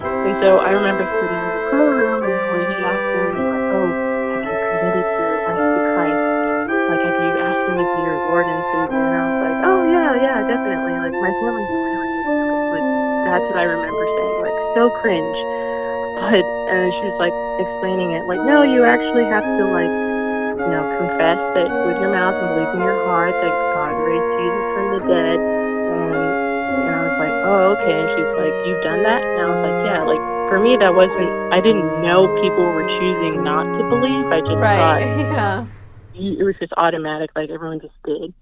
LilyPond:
<<
  \new Staff \with { instrumentName = "trumpet" } { \time 4/4 \tempo 4 = 54 c''2 d''4 e''4~ | e''4 f''4 g''4 a''4 | g''2 a''2 | ais''8 c'''8 ais''2.~ |
ais''8 fis''4 gis''4 f''4 fis''8~ | fis''8 f''4 cis''4 dis''4 f''8~ | f''4. dis''4 f''8 cis''4~ | cis''4 c''4 cis''4 dis''4 | }
  \new Staff \with { instrumentName = "horn" } { \time 4/4 g'4 a'8 c''4 b'8 c''4 | e''4 d''4 c''2~ | c''2. d''4~ | d''8 dis''4 cis''4 d''4.~ |
d''8 ais'4 gis'2 cis''8~ | cis''8 c''4 ais'4 gis'4. | cis''2 c''4 ais'4~ | ais'4 gis'2. | }
  \new Staff \with { instrumentName = "trombone" } { \time 4/4 e'2 g'2 | a'2 g'4 f'4 | e'2 f'2~ | f'1~ |
f'8 dis'2 cis'4. | dis'8 f'2 dis'4 cis'8~ | cis'4 ais'4 gis'4 f'4 | dis'2 cis'2 | }
  \new Staff \with { instrumentName = "tuba" } { \time 4/4 c'8 b8 a4 g4 c'4 | cis'4 d'4 e'4 f'4 | c'2 f'8 e'8 d'8 c'8 | ais8 a4 ais2~ ais8~ |
ais8 dis'4 c'4 cis'4 ais8~ | ais8 a4 ais4 c'4 cis'8 | c'8 ais8 gis8 fis8 gis8 f8 ais8 gis8 | g8 dis8 gis8 fis8 f8 cis8 gis,4 | }
>>